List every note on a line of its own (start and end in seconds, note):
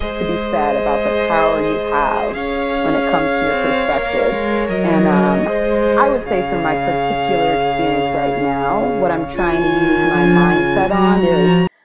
0.00 2.34 G#3
0.00 3.88 G#4
0.00 2.35 C5
0.00 2.33 D#5
2.33 3.51 C#4
2.33 5.47 C#5
2.33 4.66 F5
3.51 3.90 C4
3.88 4.30 A#3
3.88 5.44 A#4
4.30 4.68 G#3
4.68 5.43 F#3
4.68 6.25 D#5
5.43 6.21 G#3
5.43 9.34 G#4
5.43 6.25 C5
6.25 9.75 C#3
6.25 11.67 C#5
6.25 9.36 F5
9.34 10.90 F4
9.34 10.90 G#5
9.75 10.13 D#3
10.13 10.52 F3
10.53 10.87 C#3
10.87 11.25 F#3
10.87 11.67 A#5
10.93 11.67 F#4
11.31 11.67 F3